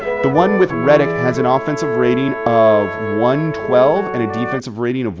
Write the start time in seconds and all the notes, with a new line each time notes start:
0.00 G#3 B3 B4 E5
0.34 F#3 A4 D5
0.68 E3 E4 G#4 C#5
1.00 D5
1.32 A3 A4 C#5
3.61 G#3
3.94 F#3 F#4
4.28 D5